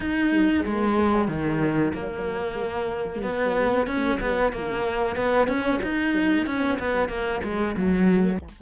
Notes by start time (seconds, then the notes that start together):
0.00 D#4
0.65 G#3
1.28 D#3
1.94 A#3
3.22 B3
3.87 C#4
4.20 B3
4.52 A#3
5.16 B3
5.47 C#4
5.82 D#4
6.46 C#4
6.79 B3
7.09 A#3
7.43 G#3
7.76 F#3